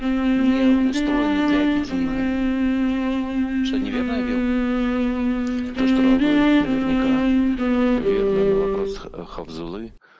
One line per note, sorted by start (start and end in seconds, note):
0.00 0.92 C4
0.93 1.85 D4
1.89 3.91 C4
3.91 5.74 B3
5.76 6.19 C4
6.19 6.65 D4
6.65 7.56 C4
7.58 8.02 B3
8.02 8.93 G3